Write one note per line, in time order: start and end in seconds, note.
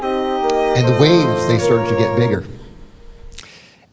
0.00 0.39 C4
0.00 0.80 D#4
0.00 0.80 G4
0.00 1.57 D#5
0.42 0.80 A#3
0.80 1.59 A3
0.80 2.40 F4
0.80 1.59 C5
1.57 2.39 A#3
1.57 2.38 A#4
1.57 2.36 C#5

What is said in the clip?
And the waves, they started to get bigger.